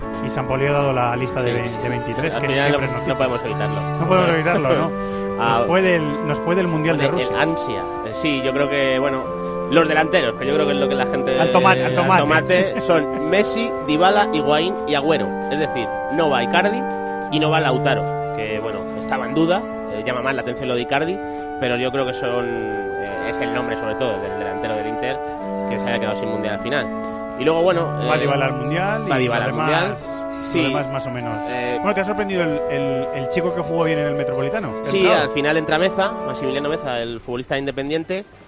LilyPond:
<<
  \new Staff \with { instrumentName = "flute" } { \time 4/4 \tempo 4 = 52 a'2 e''4 d''4~ | d''4 c''4 d''4 e''4 | d''2 c''4 e''4 | fis''4 g''2 f''4 |
e''2 fis''4 g''4~ | g''4 fis''4 e''2 | d''2 e''4 fis''4 | e''4 d''4 cis''4 d''4 | }
  \new Staff \with { instrumentName = "horn" } { \time 4/4 e'4 fis'8 gis'16 a'2~ a'16 | b'4 a'4 g'8 f'8 e'4 | a'4 g'8 f'8 e'4 g'4 | a'4 ais'8 c''8 ais'4 a'4~ |
a'2. g'4 | a'2 b'4 a'4~ | a'1 | b'2 a'2 | }
  \new Staff \with { instrumentName = "trombone" } { \time 4/4 cis'4. d'8 e'4 fis'4 | g'4 e'4 d'4 c'4~ | c'4 b4 g4 c'4~ | c'4 d'2. |
cis'2 d'2 | e'4. d'4. cis'4 | fis'2 e'4 d'4 | b2 e'4 a4 | }
  \new Staff \with { instrumentName = "double bass" } { \time 4/4 a8 gis8 fis4 cis4 d4 | g4 a4 b4 c'4 | f4 g4 c4 c'8 b8 | a4 g8 fis8 g4 d4 |
a2 d'4 b4 | cis'4 d'4 g4 a4 | d2 cis'4 d'4 | gis2 a4 fis4 | }
>>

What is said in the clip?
y San Paoli ha dado la lista de, Sí. ve- de 23, Al que siempre no, no podemos evitarlo. No podemos evitarlo, ¿no? Ah, Nos puede el, nos puede el Mundial de Rusia. El ansia. Eh, Sí, yo creo que, bueno, los delanteros, que yo creo que es lo que la gente... Al tomate, al tomate. son Messi, Dybala, Higuaín y Agüero. Es decir, no va Icardi y no va Lautaro, que, bueno, estaba en duda, eh, llama más la atención lo de Icardi, pero yo creo que son eh, es el nombre, sobre todo, del delantero del Inter, que se haya quedado sin Mundial al final. Y luego, bueno... Va eh, Dybala al Mundial va y al Mundial. Sí. demás más o menos. Eh, bueno, ¿te ha sorprendido el, el- el chico que jugó bien en el Metropolitano? ¿Te ha Sí, entrado? al final entra Meza, Maximiliano Meza, el futbolista independiente,